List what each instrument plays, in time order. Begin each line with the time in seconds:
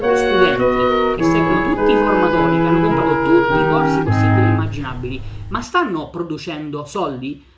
0.00 tuba A#3, clarinet F#4, flute C#5, oboe F#5
0.58 tuba B3, flute B4, oboe D#5
0.88 flute A#4
1.17 tuba E3, clarinet E4, flute G#4, oboe C#5
1.49 tuba F#3
1.74 tuba G#3, clarinet D#4, oboe B4
2.32 tuba E3, clarinet E4
2.89 tuba C#3, oboe A#4
3.48 tuba D#3, clarinet D#4, flute G4
3.74 clarinet C#4
4.05 tuba G#2, clarinet C4, flute D#4, oboe G#4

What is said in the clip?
studenti che seguono tutti i formatori, che hanno comprato tutti i corsi possibili e immaginabili, ma stanno producendo soldi?